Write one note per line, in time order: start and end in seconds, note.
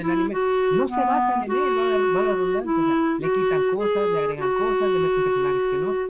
0.00 0.29 E4
0.31 0.87 F#4
0.87 1.45 B3
1.46 2.62 F#4
2.63 3.19 E4
3.19 3.76 F#4
3.76 4.34 G#4
4.38 6.09 F#4